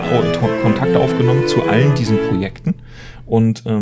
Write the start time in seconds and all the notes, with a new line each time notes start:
0.00 E3 B3 G#4 E5
0.20 D5
0.40 A3 E4 C5
0.60 G3 B3
0.80 F3 C4 A4
1.05 E3
1.21 D3 F4 B4
1.60 E3 E4 G#4
1.82 D4
2.02 A2 C#4 E4 A4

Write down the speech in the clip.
Kontakt aufgenommen zu allen diesen Projekten und